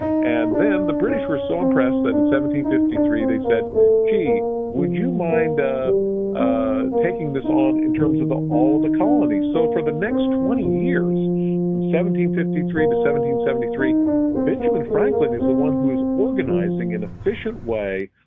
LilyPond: \new Staff \with { instrumentName = "tuba" } { \time 4/4 \tempo 4 = 113 dis'4 d'4 cis'4 c'4 | d'4 dis'8 d'8 c'8 ais8 a4 | ais4 f4 ais4 g4 | c'4 ais4 dis'4 dis4 |
dis'4 d'4 ais4 c'4 | f1 | ais2 dis'8 d'8 c'8 ais8 | gis8 ais8 c'2 f4 | }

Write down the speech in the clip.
And then the British were so impressed that in 1753 they said, gee, would you mind uh, uh, taking this on in terms of the, all of the colonies? So for the next 20 years, from 1753 to 1773, Benjamin Franklin is the one who is organizing an efficient way